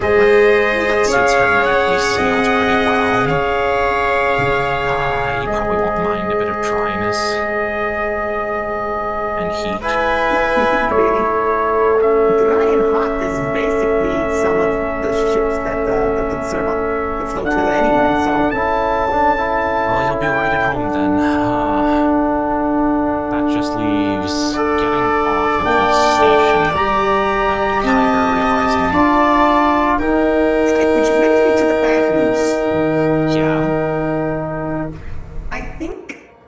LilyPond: <<
  \new Staff \with { instrumentName = "trumpet" } { \time 4/4 \tempo 4 = 55 dis''4 f''8 fis''4. f''4~ | f''4 dis''2.~ | dis''4 gis''4 cis''4 e''4~ | e''1 |
fis''4 a''4. g''8 fis''4~ | fis''2.~ fis''8 g''8~ | g''8 ais''4 a''2 g''8~ | g''1 | }
  \new Staff \with { instrumentName = "viola" } { \time 4/4 c''4 cis''4 dis''4 cis''4~ | cis''4 c''2.~ | c''4 b'4 a'2~ | a'1~ |
a'1~ | a'2~ a'8 d''4.~ | d''4. dis''4 d''4 ais'8~ | ais'1 | }
  \new Staff \with { instrumentName = "trombone" } { \time 4/4 gis'1~ | gis'1~ | gis'4 e'2 cis'4~ | cis'1 |
d'4 e'8 d'16 e'4~ e'16 d'4~ | d'2~ d'8 a'4 d'8~ | d'8 g'2 f'4 dis'8~ | dis'1 | }
  \new Staff \with { instrumentName = "tuba" } { \time 4/4 gis4 cis'4 c'4 cis'4 | cis4 gis2.~ | gis2 a2~ | a1 |
d'4 cis'2 d'4~ | d'2.~ d'8 ais8 | a8 g4 c'4 d'4 dis'8~ | dis'2 dis2 | }
>>